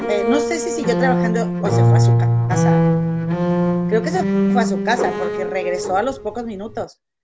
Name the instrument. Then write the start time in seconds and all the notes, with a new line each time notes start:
double bass
0.00 A#3
0.83 F3
1.68 A#2
2.51 E3
3.31 F3
4.15 G3
5.02 G#3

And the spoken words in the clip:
no sé si siguió trabajando o se fue a su casa. Creo que se fue a su casa porque regresó a los pocos minutos.